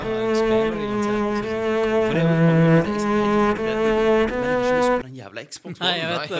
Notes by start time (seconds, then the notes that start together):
0.02 A3
0.72 G#3
1.43 A3
2.13 E3
2.85 G#3
3.56 A3
4.29 B3